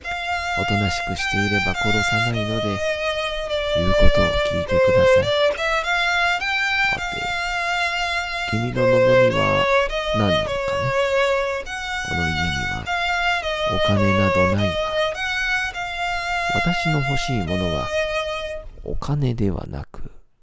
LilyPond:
\new Staff \with { instrumentName = "violin" } { \time 4/4 \tempo 4 = 103 f''2 g''4 f''4 | dis''2 d''2 | c''4 d''8 e''8 f''4 g''4 | f''2. c''4 |
cis''4 dis''4 cis''2 | fis''2 f''4 dis''4 | cis''4 dis''4 fis''4 f''4~ | f''2 dis''2 | }